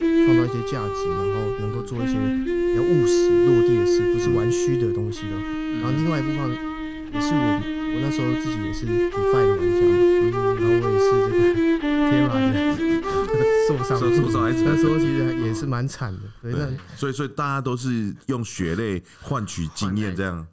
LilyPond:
\new Staff \with { instrumentName = "viola" } { \time 4/4 \tempo 4 = 122 e'4 g'2. | c'4 f'2.~ | f'2~ f'8 dis'4.~ | dis'2~ dis'8 d'4 dis'8~ |
dis'2 f'8 g'4 f'8~ | f'4 g'8 f'8 g'4 f'8 e'8 | d'4 c'8 d'8 e'8 g'8 a'4 | g'8 f'8 e'2. | }